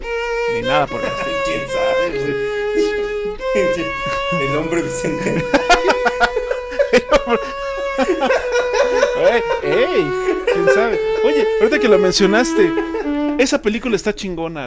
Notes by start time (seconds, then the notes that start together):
0.02 A#4
0.62 C5
0.87 C#5
1.67 C5
2.10 G#4
3.39 C5
3.77 C#5
4.60 B4
7.13 C#5
8.39 B4
9.23 A#4
9.62 F#4
10.48 G4
10.91 A4
11.73 G#4
12.17 E4
13.01 D4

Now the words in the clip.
Ni nada por el estilo. ¿Quién sabe, güey? El hombre bicentenario. ¡Ey! ¡Ey! ¿Quién sabe? Oye, ahorita que lo mencionaste, esa película está chingona,